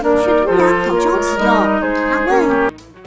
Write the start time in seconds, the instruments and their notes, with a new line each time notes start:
0.00 bassoon A#3, clarinet D4, oboe A#4, flute D5
0.21 clarinet D#4
0.46 bassoon F3, clarinet F4, oboe A4, flute C5
0.89 bassoon A#3, oboe A#4
0.96 flute C#5
1.14 bassoon G#3
1.37 bassoon G3, clarinet D#4, flute D#5
1.81 bassoon G#3, oboe G#4, flute C5
2.26 bassoon A#3, clarinet C#4, flute C#5
2.48 oboe G4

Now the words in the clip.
却突然好着急哦。他问